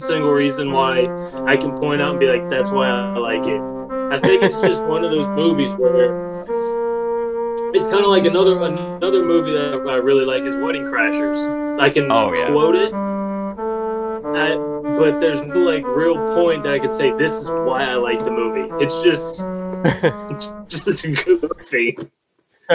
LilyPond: \new Staff \with { instrumentName = "bassoon" } { \time 4/4 \tempo 4 = 93 c'4 f4 c4 f4 | g4 c4 c'8 ais8 a4 | g4 f4 ais2 | a8 g8 f4 c'2 |
cis'4 d'4. cis'8 b8 a8 | g4 a4 d4 d'4 | cis'8 b8 a8 gis8 a4 e8 gis8 | a4 e4 fis4 gis4 | }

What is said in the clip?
single reason why I can point out and be like, "That's why I like it." I think it's just one of those movies where it's kind of like another another movie that I really like is Wedding Crashers. I can Oh, yeah. quote it, I, but there's no like real point that I could say this is why I like the movie. It's just it's just a good movie.